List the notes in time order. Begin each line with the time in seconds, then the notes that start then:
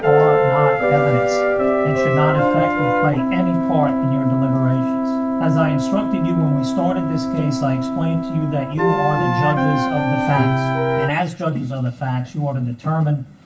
0.00 A3 A4 C5 F5
0.79 B3 G4 D5
1.58 C4 E5
1.94 C5
2.33 D4 F4 F5
2.75 B4
3.12 C4 E4 C5 G5
8.77 G3 F4 A5
9.17 F3
9.55 C4 G5
9.93 D4
10.35 C3 E4
10.74 A#4